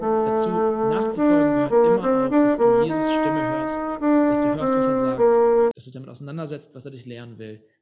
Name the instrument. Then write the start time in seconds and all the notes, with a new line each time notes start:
bassoon
0.00 A3
1.16 D4
1.69 A#3
2.02 C4
2.29 D4
2.57 A#3
2.87 D#4
4.00 D4
4.59 C4
5.17 A#3